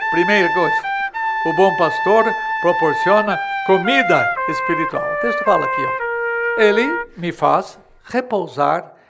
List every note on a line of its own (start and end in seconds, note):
0.00 0.82 A5
0.82 1.10 G5
1.13 3.29 A5
3.29 3.84 G5
3.84 4.36 F5
4.36 4.90 C5
4.94 5.45 D5
5.45 5.99 C5
5.99 7.08 A#4